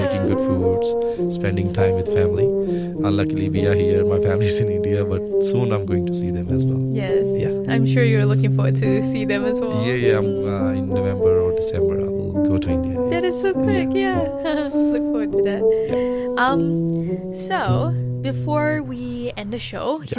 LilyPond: \new Staff \with { instrumentName = "tuba" } { \time 4/4 \tempo 4 = 102 cis'8 c'8 ais4 f4 ais8 gis8 | g8 f8 dis4 gis2~ | gis4 g4 f4 c4 | g4 c2 c'4 |
b4 g4 c'8 b8 a4 | g4 d'8 c'8 b4 c'4 | cis'4 d'4 g8 a8 b4 | e4 fis4 b,2 | }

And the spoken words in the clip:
making good foods spending time with family unluckily we are here my family is in india but soon i'm going to see them as well Yes. Yeah. I'm sure you're looking forward to see them as well. yeah yeah I'm, uh, in november or december i will go to india yeah. That is so quick. Yeah, Yeah. Look forward to that. Yeah. Um, so before we end the show, Yeah.